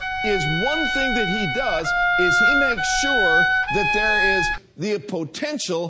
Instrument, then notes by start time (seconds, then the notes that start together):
oboe
0.00 F#5
1.83 F5
2.76 F#5
3.67 G#5